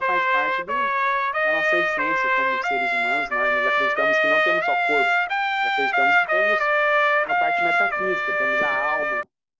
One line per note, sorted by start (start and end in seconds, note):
0.01 0.67 C5
0.68 1.33 C#5
1.33 1.98 D#5
1.98 2.63 C5
2.63 3.29 F5
3.30 3.96 D5
3.96 4.61 D#5
4.61 5.27 F5
5.29 5.92 G5
5.92 6.25 F5
6.28 6.59 D#5
6.59 7.25 D5
7.28 7.91 F5
7.91 9.23 D5